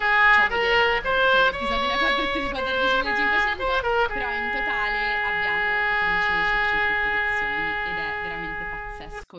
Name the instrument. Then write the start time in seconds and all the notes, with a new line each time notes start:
oboe
0.00 G#4
0.50 A#4
1.04 C5
1.52 C#5
2.57 C5
3.04 G#4
3.59 C5
3.82 A#4
4.09 G#4